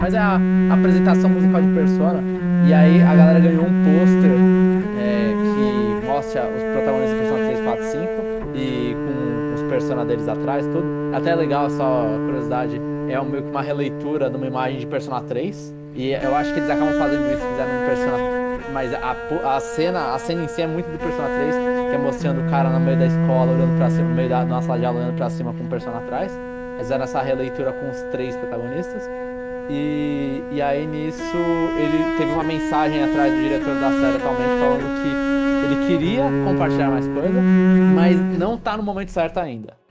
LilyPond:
\new Staff \with { instrumentName = "cello" } { \time 4/4 \tempo 4 = 50 fis2 f4 fis4 | gis4 a2 d4~ | d1~ | d4. d'4 b4 ais8~ |
ais4. b4 e4.~ | e4. b2~ b8~ | b2 e'4 dis'4 | cis'8 b8 cis'4 cis4 fis4 | }